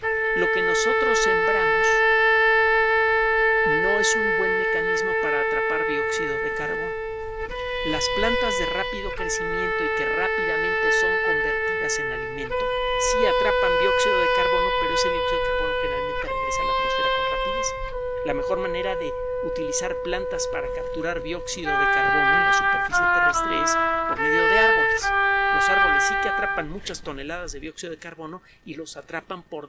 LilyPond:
\new Staff \with { instrumentName = "oboe" } { \time 4/4 \tempo 4 = 72 a'1~ | a'1~ | a'4 b'2 a'4~ | a'2. b'4~ |
b'2.~ b'8 c''8~ | c''4. b'2~ b'8~ | b'2 g'4. f'8 | e'4 a'4 g'2 | }